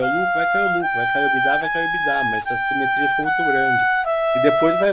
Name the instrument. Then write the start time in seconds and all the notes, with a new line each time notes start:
clarinet
0.00 F5
0.81 G5
1.62 G#5
2.44 G5
3.24 F#5
4.04 E5